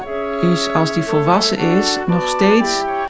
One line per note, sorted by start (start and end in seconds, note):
0.00 1.04 G#4
0.00 1.53 C#5
0.00 1.56 E5
0.08 1.06 C#4
1.04 1.56 A3
1.04 1.55 A4
1.54 2.06 D4
1.54 2.58 F#4
1.54 2.05 A4
1.54 2.07 F#5
2.06 2.57 B3
2.06 2.84 D5
2.06 2.59 A5
2.58 3.08 E4
2.58 3.08 G4
2.58 3.08 G5
2.86 3.08 C#5